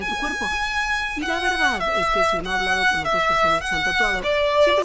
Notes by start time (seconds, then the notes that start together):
0.00 G#5
1.21 F#5
1.79 E5
2.44 F#5
3.04 E5
3.61 F#5
4.23 D5